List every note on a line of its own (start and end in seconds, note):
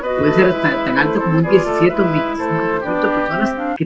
0.00 0.23 B3
0.00 0.49 F#4
0.00 1.18 B4
0.00 0.47 D#5
0.25 0.48 A3
0.47 0.95 G#3
0.47 1.42 E4
0.47 0.94 E5
0.94 1.18 A3
0.94 1.41 C5
1.18 1.43 C4
1.18 1.42 A4
1.42 1.64 B3
1.42 1.91 F4
1.42 1.66 G#4
1.42 1.88 D5
1.64 1.87 A3
1.64 1.88 A4
1.88 2.38 G#3
1.88 2.81 E4
1.88 2.35 B4
1.88 2.34 E5
2.38 2.83 A3
2.38 2.80 A4
2.38 2.84 C5
2.80 3.29 B3
2.80 3.28 D4
2.80 3.74 G4
2.80 3.29 D5
3.29 3.52 C4
3.29 3.76 C4
3.29 3.53 E5
3.56 3.76 D4
3.56 3.76 F5